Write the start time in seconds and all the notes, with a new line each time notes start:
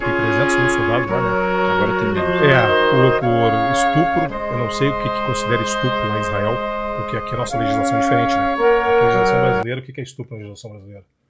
0.00 C#4 F4 G#4 C#5
1.07 F#3 F#4 A#4
2.13 F3 C5 D#5
2.66 D#3
3.21 C#3 G#4 C#5 F5
4.28 G#3 C5 D#5
7.48 C#4 C#5 F5
8.57 A#3 A#4 F#5
9.12 F#3